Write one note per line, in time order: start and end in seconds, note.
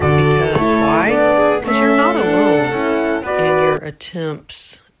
0.00 0.53 D3
0.00 0.52 F#4
0.00 1.35 A4
0.00 0.51 D5
0.53 1.10 A3
0.53 1.06 E4
0.53 1.08 C#5
1.06 1.63 B3
1.06 1.60 D4
1.06 1.63 D5
1.35 1.62 G#4
1.63 2.17 A3
1.63 2.16 C#4
1.63 3.23 A4
1.63 2.15 E5
2.15 2.70 D4
2.15 2.71 D4
2.15 3.23 F#5
2.71 3.21 C#4
2.71 3.25 E4
3.21 3.75 B3
3.21 3.77 F#4
3.21 3.77 B4
3.21 3.77 D5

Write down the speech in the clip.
Because why? Because you're not alone in your attempts